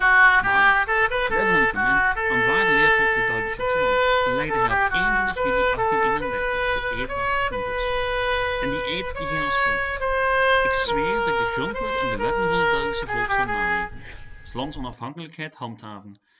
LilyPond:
\new Staff \with { instrumentName = "oboe" } { \time 4/4 \tempo 4 = 138 fis'4 g'4 a'8 b'8 a'4 | fis'4 a'2.~ | a'16 b'2 a'8 g'8 fis'8.~ | fis'16 b'4 a'4 b'4.~ b'16~ |
b'16 cis''4 b'2~ b'8.~ | b'4 cis''2 c''4~ | c''4 ais'2 c''4 | ais'2 gis'8 g'8 gis'4 | }